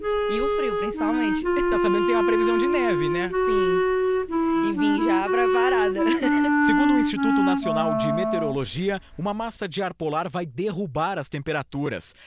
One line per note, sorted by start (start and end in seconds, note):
0.00 0.94 G#4
0.94 1.41 D#4
1.42 3.29 F4
3.29 4.24 F#4
4.28 4.74 E4
4.74 4.96 D4
4.96 5.20 E4
5.23 5.94 F#4
5.94 6.18 E4
6.19 7.13 D4
7.13 7.60 C#4
7.60 8.55 A3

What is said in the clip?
E o frio, principalmente. Tá sabendo que tem uma previsão de neve, né? Sim. E vim já preparada. Segundo o Instituto Nacional de Meteorologia, uma massa de ar polar vai derrubar as temperaturas.